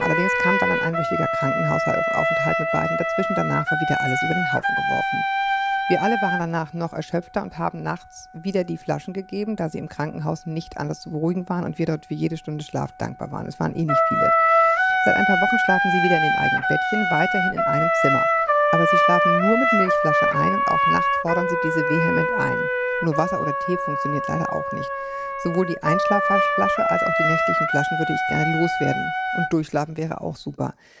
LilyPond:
\new Staff \with { instrumentName = "trumpet" } { \time 4/4 \tempo 4 = 65 b'4 e''2. | fis''4 g''2 fis''4~ | fis''1~ | fis''2. e''4 |
fis''4 g''4 fis''4 e''4 | d''4 e''8 d''8 cis''4 b'4~ | b'4 cis''2. | d''4 e''4 fis''2 | }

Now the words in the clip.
Allerdings kam dann ein einwöchiger Krankenhausaufenthalt mit beiden dazwischen. Danach war wieder alles über den Haufen geworfen. Wir alle waren danach noch erschöpfter und haben nachts wieder die Flaschen gegeben, da sie im Krankenhaus nicht anders zu beruhigen waren und wir dort für jede Stunde Schlaf dankbar waren. Es waren eh nicht viele. Seit ein paar Wochen schlafen sie wieder in dem eigenen Bettchen, weiterhin in einem Zimmer. Aber sie schlafen nur mit Milchflasche ein und auch nachts fordern sie diese vehement ein. Nur Wasser oder Tee funktioniert leider auch nicht. Sowohl die Einschlafflasche als auch die nächtlichen Flaschen würde ich gerne loswerden. Und durchschlafen wäre auch super.